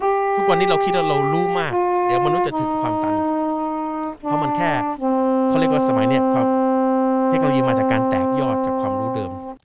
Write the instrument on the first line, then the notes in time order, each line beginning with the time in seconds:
saxophone
0.00 G4
1.68 F4
2.48 D#4
4.20 D4
4.97 C4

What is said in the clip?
ทุกวันนี้เราคิดว่าเรารู้มากเดี๋ยวมนุษย์จะถึงความตันเพราะมันแค่เขาเรียกว่าสมัยเนี่ยความเทคโนโลยีมาจากการแตกยอดจากความรู้เดิม